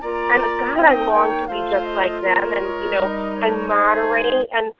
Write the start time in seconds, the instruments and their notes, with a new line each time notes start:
0.00 bassoon A#3, clarinet F4, oboe D5, flute A#5
0.74 bassoon C4, clarinet D#4, oboe D#5, flute G5
1.12 bassoon A#3, oboe C#5
1.47 bassoon A3, clarinet F4, oboe C5, flute F5
1.84 flute D#5
2.21 bassoon A#3, oboe A#4, flute C#5
2.62 bassoon G#3
2.97 bassoon G3, clarinet D#4, flute D#5
3.35 flute C#5
3.69 bassoon G#3, oboe G#4, flute C5